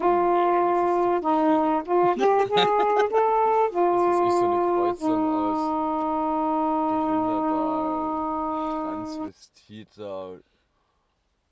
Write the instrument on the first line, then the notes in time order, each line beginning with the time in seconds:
saxophone
0.00 F4
1.21 D#4
1.85 F4
2.16 G4
2.47 G#4
3.09 A4
3.70 F4
4.96 D#4